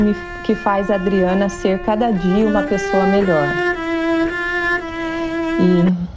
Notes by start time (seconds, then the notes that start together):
0.00 F4
2.15 G4
2.42 D4
2.67 G4
3.23 F4
3.75 E4
4.29 F4
4.79 E4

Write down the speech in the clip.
me, que faz a Adriana ser cada dia uma pessoa melhor. E,